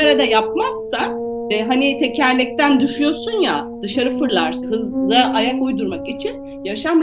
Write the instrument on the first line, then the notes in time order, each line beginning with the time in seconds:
tuba
0.00 A3
0.98 A#3
3.93 B3
4.91 C4
5.90 C#4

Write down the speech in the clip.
arada yapmazsa E, hani tekerlekten düşüyorsun ya dışarı fırlarsın. Hızla ayak uydurmak için yaşam